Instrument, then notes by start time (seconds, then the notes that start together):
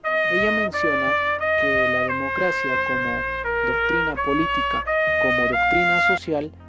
trumpet
0.03 D#5
0.72 D5
1.39 D#5
2.08 C5
3.44 A#4
4.15 C#5
4.86 D#5
5.52 F5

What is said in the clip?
Ella menciona que la democracia como doctrina política, como doctrina social,